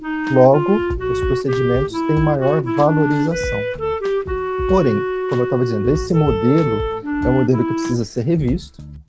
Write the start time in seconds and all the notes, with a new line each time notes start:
0.00 D#4
0.50 F4
0.97 F#4
1.44 G4
1.90 E4
2.38 F#4
2.63 E4
2.85 D4
3.29 B4
3.78 A4
4.00 G4
4.24 F#4
6.10 A4
7.02 D4
7.49 E4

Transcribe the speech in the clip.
Logo, os procedimentos têm maior valorização. Porém, como eu estava dizendo, esse modelo é um modelo que precisa ser revisto,